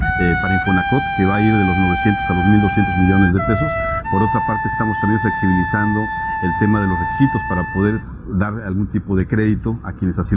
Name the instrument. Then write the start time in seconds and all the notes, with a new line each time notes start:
trumpet
0.00 F#5
0.65 G5
3.36 E5
4.03 A5